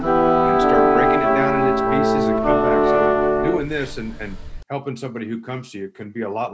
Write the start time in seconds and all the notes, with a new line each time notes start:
0.00 E3 B3 E4 G4
0.59 D3
1.21 C#3 A3
1.82 A2
2.41 D3 D4 F#4